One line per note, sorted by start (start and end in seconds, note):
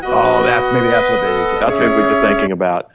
0.00 1.66 B3
0.00 0.84 F#4
0.00 1.66 D#5
0.00 1.64 F#5
0.85 1.23 B4
1.23 1.64 A4
1.64 2.47 C#4
1.64 2.47 G#4
1.64 2.47 C#5
1.64 2.47 E5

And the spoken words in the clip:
Oh, that's maybe that's what they became. That's okay, maybe what you're thinking about.